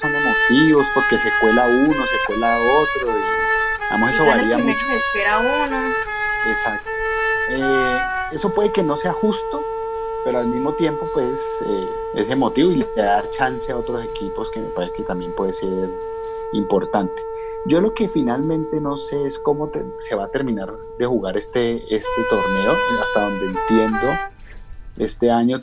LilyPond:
\new Staff \with { instrumentName = "oboe" } { \time 4/4 \tempo 4 = 79 a'4 gis'4. c''8 cis''4 | a'4 gis'4 cis''4 b'8 a'8 | gis'4 a'4 fis'4 a'4~ | a'1~ |
a'1~ | a'1~ | a'1~ | a'4 b'2 a'8 g'8 | }